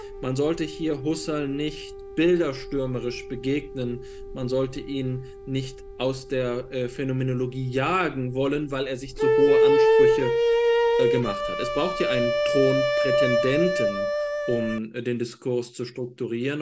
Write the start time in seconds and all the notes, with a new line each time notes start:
0.00 G4
9.18 A4
10.20 A#4
11.24 D5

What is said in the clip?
Man sollte hier Husserl nicht bilderstürmerisch begegnen. Man sollte ihn nicht aus der äh, Phänomenologie jagen wollen, weil er sich zu hohe Ansprüche äh, gemacht hat. Es braucht ja einen Thronprätendenten, um äh, den Diskurs zu strukturieren.